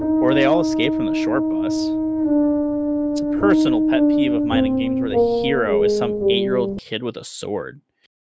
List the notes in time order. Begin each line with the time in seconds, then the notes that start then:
0.00 D#4
2.25 D4
3.40 D#4
3.93 D4
4.51 C4
5.12 A#3
5.64 G#3
6.20 G3